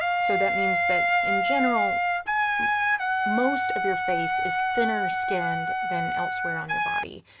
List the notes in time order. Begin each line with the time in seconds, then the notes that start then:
0.00 F5
2.26 G#5
2.98 F#5
6.68 G#5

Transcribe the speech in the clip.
So that means that in general, most of your face is thinner skinned than elsewhere on your body.